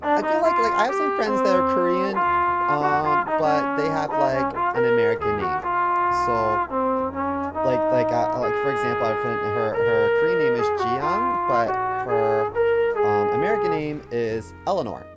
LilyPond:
\new Staff \with { instrumentName = "trombone" } { \time 4/4 \tempo 4 = 139 d'8 dis'8 f'4 g'4 c'4~ | c'4 f'4. fis'8 f'8 dis'8 | cis'4. dis'8 cis'8 f'8 ais'4 | gis'8 fis'8 f'2~ f'8 c'8~ |
c'8 cis'4 dis'2 gis'8~ | gis'2~ gis'8 ais'4.~ | ais'8 gis'8 fis'8 f'4. fis'4 | gis'4 ais'4 gis'2 | }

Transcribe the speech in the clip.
I feel like like I have some friends that are Korean, um, but they have like an American name. So, like like uh, like for example, I have friend. Her her Korean name is Jiyoung, but her um, American name is Eleanor.